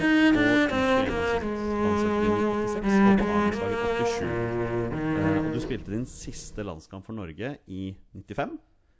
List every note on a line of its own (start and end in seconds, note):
0.00 0.34 D#4
0.34 0.69 D4
0.69 1.05 C4
1.08 1.41 A#3
1.41 2.82 G#3
2.82 3.18 G3
3.20 3.53 G#3
3.53 4.22 A#3
4.22 4.91 A#2
4.91 5.61 D#3